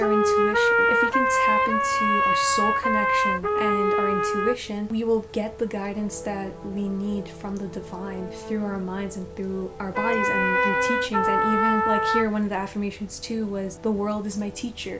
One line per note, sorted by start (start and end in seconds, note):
0.00 0.53 G#4
0.53 1.10 A#4
1.12 1.68 C5
1.68 2.82 C#5
2.83 3.40 C5
3.43 4.57 G#4
4.57 9.94 A4
9.94 11.09 B4
11.13 12.27 A4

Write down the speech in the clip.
our intuition. If we can tap into our soul connection and our intuition, we will get the guidance that we need from the divine through our minds and through our bodies and through teachings. And even like here, one of the affirmations too was, The world is my teacher.